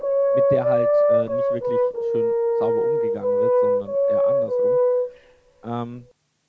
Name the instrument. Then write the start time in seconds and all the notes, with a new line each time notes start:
horn
0.00 C#5
0.62 D5
1.26 C#5
1.61 B4
1.94 A#4
3.20 B4
3.85 C#5
4.48 B4